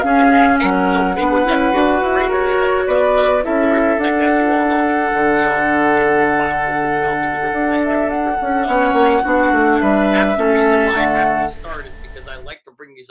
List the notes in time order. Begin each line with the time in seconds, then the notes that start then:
0.00 C#4 G#4 F5
0.60 F#3 A#4 F#5
1.15 B3 D4 B4
1.44 C#4 E4
1.72 D4 F#4
2.01 E4
2.28 F#4 A#4 C#5
2.86 B3 B4 D5
3.42 C#4 E4 A4 E5
3.97 D4 F#5
5.13 D3
7.52 D4
7.84 E5
8.09 F#5
8.41 C#4
8.65 B3 C#4 C#5
8.92 A#3
9.22 B3 D4 F#4
9.51 A3
9.79 G3 B4 E5
10.35 A3 C#4 A4
10.92 D3 A3 F#5